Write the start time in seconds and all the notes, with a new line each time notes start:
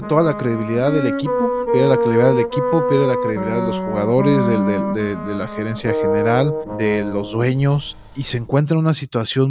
0.00 G#3
0.81 C#4
1.23 B3
1.65 A#3
2.49 B3
3.34 F#3
4.16 G3
4.97 G#3
5.83 D#3
6.64 G#2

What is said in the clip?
toda la credibilidad del equipo, pierde la credibilidad del equipo, pierde la credibilidad de los jugadores, de, de la gerencia general, de los dueños, y se encuentra en una situación